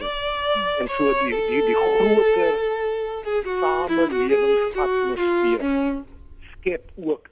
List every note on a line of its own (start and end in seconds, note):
0.00 0.86 D5
0.87 1.30 C#5
1.30 3.23 A4
3.23 3.44 G#4
3.44 3.87 F#4
3.88 4.10 E4
4.11 4.29 F#4
4.29 4.72 G#4
4.75 5.16 F#4
5.16 5.59 F4
5.60 6.03 C#4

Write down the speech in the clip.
het nie. Hmm. En so die die die groter samelewensatmosfeer skep ook